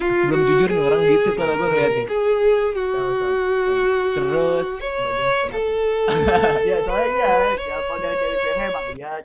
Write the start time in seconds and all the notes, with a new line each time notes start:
0.00 F4
0.32 F#4
0.68 G#4
1.37 A#4
2.08 G#4
2.75 F#4
4.80 C#5
5.52 A4
6.89 B4
7.57 C#5